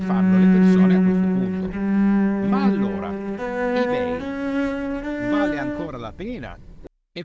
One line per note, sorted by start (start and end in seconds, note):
0.00 1.67 F#3
1.72 3.37 G3
3.37 4.19 B3
4.19 5.03 C#4
5.03 5.86 D4